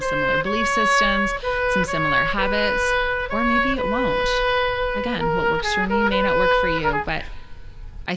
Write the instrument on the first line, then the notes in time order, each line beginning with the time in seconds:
oboe
0.00 C5
0.44 C#5
1.43 B4
1.86 C#5
2.38 B4
3.29 C#5
3.77 B4
5.19 A#4
5.63 G#4
5.89 A#4
6.10 B4
6.83 A#4
6.92 G#4